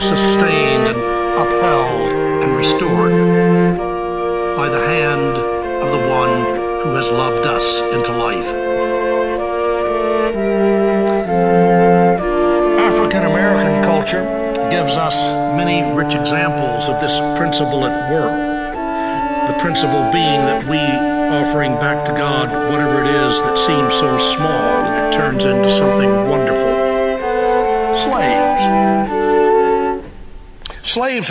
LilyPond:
<<
  \new Staff \with { instrumentName = "flute" } { \time 4/4 \tempo 4 = 64 dis''4 d''4 c''2 | d''2 c''4 d''4~ | d''4 c''4 d''4 e''4 | f''4 d''4 e''4. f''8~ |
f''4 fis''2. | a''4 g''4 fis''2~ | fis''2 g''4 d''4 | e''4 fis''4 g''4 a''4 | }
  \new Staff \with { instrumentName = "viola" } { \time 4/4 ais'2. a'4 | ais'2 c''4 ais'4~ | ais'4 c''4 ais'2 | a'4 f'4 ais'4 a'4~ |
a'1~ | a'1 | d''2. b'4 | c''2 b'4 a'4 | }
  \new Staff \with { instrumentName = "horn" } { \time 4/4 g'4 f'4 g'4 f'4~ | f'1~ | f'2. g'4 | c'4 d'2 cis'4 |
d'1 | e'8 d'8 e'8 cis'8 d'2 | a'2 d'4 g'4~ | g'4 a'4 d'8 e'8 fis'4 | }
  \new Staff \with { instrumentName = "cello" } { \time 4/4 g8 a8 ais4 dis4 f4 | ais2 a4 ais4~ | ais4 a4 ais8 a8 g4 | f4 ais8 a8 g4 a4 |
d2. d'4 | cis'4. a8 d'4 d4 | d'4 c'4 b8 a8 g4 | c'4 b8 a8 b8 g8 d'8 cis'8 | }
>>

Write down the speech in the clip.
sustained and upheld and restored by the hand of the one who has loved us into life. African American culture gives us many rich examples of this principle at work. The principle being that we offering back to God whatever it is that seems so small and it turns into something wonderful. Slaves. Slaves